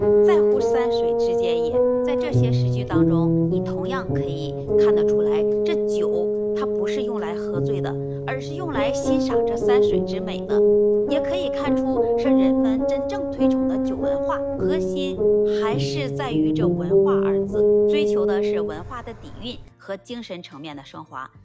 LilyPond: \new Staff \with { instrumentName = "tuba" } { \time 4/4 \tempo 4 = 103 gis4 ais2 b4 | b,4 e4 fis4 cis4 | gis1~ | gis4 cis2 cis'8 c'8 |
ais8 gis8 fis4 gis4 cis'4 | c'8 ais8 c'4 cis'4 c'4 | cis'4 fis4 gis4 cis4 | dis8 f8 g4 gis2 | }